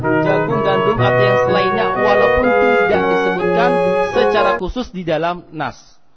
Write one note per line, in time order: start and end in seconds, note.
0.00 0.47 D#3
0.00 0.49 D#4
0.00 0.23 F#4
0.00 0.25 A#4
0.23 0.47 G#4
0.23 0.49 B4
0.47 0.95 C#3
0.47 0.97 E4
0.47 0.96 A#4
0.47 0.97 C#5
0.96 1.45 B2
0.96 2.43 F#4
0.96 1.69 B4
0.96 1.46 D#5
1.46 1.95 F#3
1.46 1.95 C#5
1.70 1.94 A#4
1.95 2.17 B3
1.95 2.90 B4
1.95 2.43 D#5
2.17 2.40 A#3
2.40 2.89 G#3
2.40 2.90 G#4
2.40 2.91 F5
2.90 3.40 F#3
2.90 3.39 C#4
2.90 3.38 A#4
2.90 3.38 F#5
3.38 3.83 F3
3.38 4.11 G#4
3.38 4.11 C#5
3.38 4.59 G#5
3.83 4.07 F#3
4.12 4.36 G#3
4.12 4.34 F#4
4.12 4.34 C5
4.34 4.59 A#3
4.34 4.59 F4
4.34 4.59 C#5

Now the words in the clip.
jagung, gandum atau yang selainnya walaupun tidak disebutkan secara khusus di dalam nas.